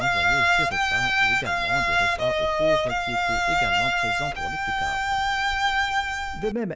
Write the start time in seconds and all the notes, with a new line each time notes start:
0.00 F5
0.71 G5
1.45 F5
2.18 D#5
2.89 F5
4.35 G5